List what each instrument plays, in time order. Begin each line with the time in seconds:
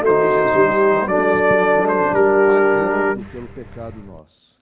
0.00 tuba A3, trombone D#4, horn F#4, trumpet C5
0.53 tuba G3, horn G4
1.05 tuba F#3, trombone D4, horn A4, trumpet D5
1.88 trumpet C5
2.12 tuba G3, horn G4, trumpet A#4